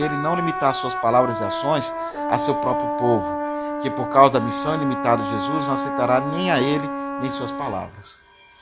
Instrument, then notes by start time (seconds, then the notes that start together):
trombone
0.00 F#4
1.07 E4
2.14 D4
4.29 C#4